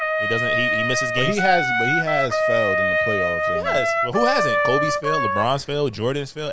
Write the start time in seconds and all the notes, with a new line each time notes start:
0.00 D#5
1.37 F#5
2.06 E5
2.30 D#5
3.64 E5
4.13 D5
5.03 C#5